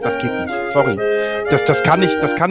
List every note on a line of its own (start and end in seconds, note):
0.00 0.24 A#3
0.00 0.24 C#4
0.00 0.49 A#4
0.00 0.46 G5
0.24 0.48 C4
0.24 0.48 D#4
0.46 0.95 C#4
0.46 0.72 F4
0.46 0.73 G#4
0.46 0.94 F5
0.74 0.96 G4
0.74 0.97 A#4
0.95 1.43 G#3
0.95 1.92 G#4
0.95 1.45 C5
0.95 1.45 D#5
1.45 1.92 A#3
1.45 1.69 D5
1.45 1.93 F5
1.70 1.94 C5
1.92 2.16 D#4
1.92 2.17 G4
1.92 2.39 A#4
1.92 2.39 G5
2.19 2.39 D4
2.19 2.39 F4